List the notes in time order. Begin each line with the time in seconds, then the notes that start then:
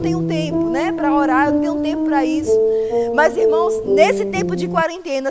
0.00 E3
0.50 E4
0.96 D#4
1.45 D4
1.92 D#4
2.45 A3
2.90 A#3
3.36 A3
3.85 G3
4.34 F3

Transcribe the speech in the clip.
tenho tempo, né, para orar, eu não tenho tempo para isso". Mas irmãos, nesse tempo de quarentena,